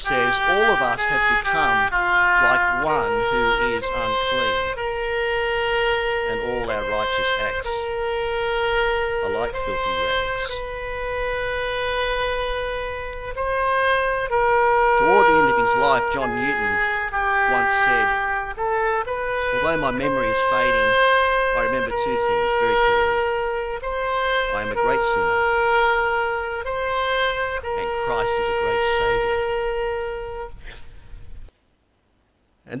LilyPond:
\new Staff \with { instrumentName = "oboe" } { \time 4/4 \tempo 4 = 63 g'4 gis'8 g'8 f'4 ais'4 | c''4 ais'2 c''4 | ais'2 c''4 b'4~ | b'2 c''4 ais'4~ |
ais'4 gis'4 g'4. a'8 | b'4 c''2 ais'4~ | ais'4 c''4 ais'2 | c''4 ais'2. | }